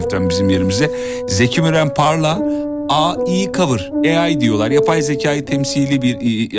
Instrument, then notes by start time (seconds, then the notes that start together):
tuba
0.00 B3
1.54 C#4
2.35 D4
3.15 B3
3.53 C#4
3.91 D4
4.68 A3
5.47 C#4